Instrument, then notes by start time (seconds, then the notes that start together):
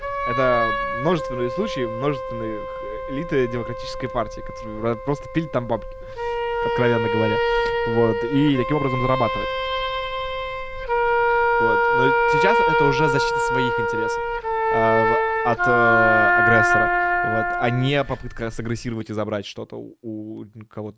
oboe
0.00 C#5
1.16 C5
6.16 A#4
8.53 C5
10.88 A#4
14.43 A4
15.57 F4